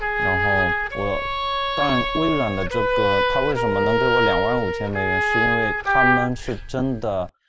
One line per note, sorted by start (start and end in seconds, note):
0.00 0.90 G#4
0.90 2.69 C#5
2.70 3.55 B4
3.55 4.89 A#4
4.93 5.83 G#4
5.85 6.29 G4